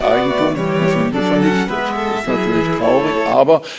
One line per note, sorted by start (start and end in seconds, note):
0.00 0.55 B3
0.00 0.28 B3
0.00 0.54 F#4
0.00 0.54 D5
0.28 0.55 A3
0.54 1.11 E3
0.54 1.11 G3
0.54 1.11 G4
0.54 1.11 C#5
1.11 1.68 F#3
1.11 1.40 D4
1.11 1.66 A4
1.11 1.41 D5
1.40 1.68 C#4
1.40 1.69 F#5
1.66 2.24 G#3
1.66 2.24 B3
1.66 1.94 B4
1.66 2.81 E5
1.95 2.23 A4
2.25 2.52 F#3
2.25 3.33 E4
2.25 2.82 G#4
2.52 2.80 E3
2.80 3.33 A3
2.80 3.33 A4
2.80 3.33 C#5